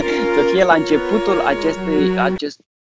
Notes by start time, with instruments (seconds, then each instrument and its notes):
0.00 cello A#3, viola C#4, violin F4 A#4
0.56 viola F4, violin A#4 C#5
0.90 cello B3
1.18 cello A#3
1.50 cello G#3
1.76 cello F#3, viola F#4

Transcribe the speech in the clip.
să fie la începutul acestei, acest,